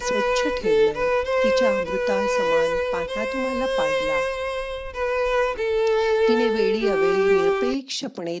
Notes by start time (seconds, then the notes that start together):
0.00 B4
0.63 A4
0.94 B4
1.24 C5
1.84 B4
3.07 C5
4.93 B4
5.57 A4
6.80 G4